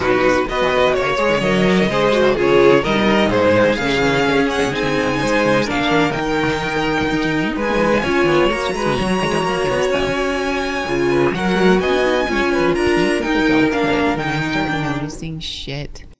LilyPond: <<
  \new Staff \with { instrumentName = "violin" } { \time 4/4 \tempo 4 = 127 b'4 dis''4 cis''4 dis''4~ | dis''4 cis''4 dis''4 c''4 | f''4. fis''8 gis''2 | f''4 g''2. |
gis''2 ais''2~ | ais''4 gis''2. | fis''4 gis''2 ais''4 | g''4 f''4 g''2 | }
  \new Staff \with { instrumentName = "violin" } { \time 4/4 fis'4 b'4 cis''2 | c''4 gis'4 ais'4 gis'4~ | gis'2. c''4 | ais'1 |
b'4 cis''4. b'8 cis''4~ | cis''2.~ cis''8 b'8 | ais'4 dis''4 cis''8 b'8 ais'4~ | ais'1 | }
  \new Staff \with { instrumentName = "viola" } { \time 4/4 dis'4 fis'4. gis'8 ais'4 | gis'8 fis'8 f'4 dis'2 | cis'2 dis'2 | d'4 dis'2.~ |
dis'4 f'4 fis'2~ | fis'2. f'4 | fis'2 f'2 | dis'4 d'4 dis'4 d'4 | }
  \new Staff \with { instrumentName = "cello" } { \time 4/4 b,4 b4 ais8 gis8 fis4 | gis4 cis4 g4 gis4 | cis4 cis'4 c'4 gis4 | ais4 dis2 dis'4 |
gis4 cis'8 b8 ais8 gis8 fis8 gis8 | ais8 b8 cis'2 cis4 | fis4 b4 cis'4 d'4 | dis'4 ais4 dis2 | }
>>